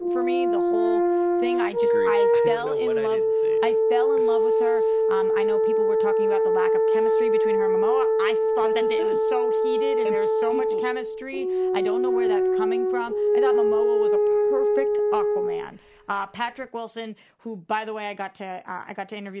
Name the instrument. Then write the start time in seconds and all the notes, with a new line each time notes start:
horn
0.00 F4
1.73 A#4
2.61 A4
11.32 F#4
13.07 G#4